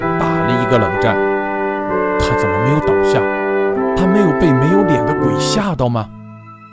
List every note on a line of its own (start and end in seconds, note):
0.00 0.46 E3
0.00 0.93 E4
0.00 1.88 G4
0.00 1.85 B4
0.47 0.93 F#3
0.93 1.87 G3
0.93 3.76 D4
1.88 2.81 F#3
1.88 2.82 A4
1.88 2.80 C5
2.80 3.74 G3
2.80 4.68 G4
2.80 3.74 B4
3.74 4.68 C4
3.74 4.70 E4
3.74 5.61 A4
4.68 5.15 D4
4.68 5.16 D4
4.68 5.61 F#4
5.16 5.61 D3
5.16 5.61 C4